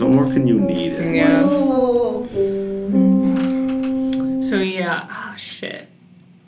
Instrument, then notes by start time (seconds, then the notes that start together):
tuba
0.00 C4
0.58 C#4
1.16 D4
1.74 B3
2.34 G3
2.91 C4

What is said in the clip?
What more can you need? Yeah. Oh. So yeah, ah shit.